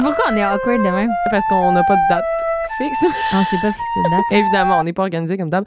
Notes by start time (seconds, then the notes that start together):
0.00 E5
0.49 C5
1.06 F5
1.35 A5
1.61 G5
2.14 E5
2.68 A5
3.77 A#5
4.32 A5
4.56 G5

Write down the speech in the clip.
Pourquoi on est awkward de même? Parce qu'on n'a pas de date fixe. On s'est pas fixé de date. Évidemment, on n'est pas organisé comme d'hab.